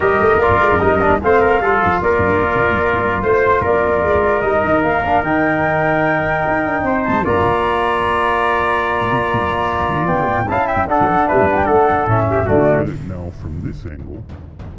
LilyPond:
<<
  \new Staff \with { instrumentName = "flute" } { \time 4/4 \tempo 4 = 149 dis''4 d''4 dis''4 f''4~ | f''4 d''2. | c''4 d''2 dis''4 | f''4 g''2.~ |
g''4. a''8 ais''2~ | ais''1~ | ais''4 g''4 a''8 g''8 fis''4 | e''8 fis''16 g''16 fis''4 e''4 d''4 | }
  \new Staff \with { instrumentName = "trumpet" } { \time 4/4 ais'2. c''8 ais'8 | a'4 ais'2. | c''4 ais'2.~ | ais'1~ |
ais'4 c''4 d''2~ | d''1~ | d''2 f''8 e''8 a'4 | b'4 a'4. g'8 fis'4 | }
  \new Staff \with { instrumentName = "trombone" } { \time 4/4 g'4 f'4 dis'8 d'8 c'4 | f'1~ | f'2. dis'4~ | dis'8 d'8 dis'2.~ |
dis'2 f'2~ | f'1~ | f'2 e'4 d'4~ | d'2 cis'4 a4 | }
  \new Staff \with { instrumentName = "tuba" } { \time 4/4 g8 a8 ais8 gis8 g4 a4 | g8 f8 ais2. | a4 ais4 gis4 g8 dis8 | ais4 dis2. |
dis'8 d'8 c'4 ais2~ | ais1~ | ais4 b4 cis'4 d'4 | g4 a4 a,4 d4 | }
>>